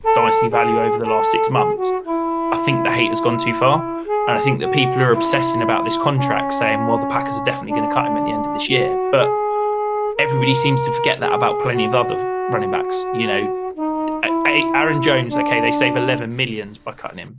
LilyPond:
\new Staff \with { instrumentName = "saxophone" } { \time 4/4 \tempo 4 = 118 a'4 gis'4 a'4 gis'8 fis'8 | e'1 | gis'4 fis'4 e'2 | cis'2. d'4~ |
d'4 fis'4 gis'2 | ais'2 gis'4 fis'4~ | fis'2. dis'4 | e'2 d'2 | }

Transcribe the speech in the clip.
dynasty value over the last six months. I think the hate has gone too far. And I think that people are obsessing about this contract, saying, well, the Packers are definitely going to cut him at the end of this year. But everybody seems to forget that about plenty of other running backs. You know, Aaron Jones, okay, they save 11 millions by cutting him.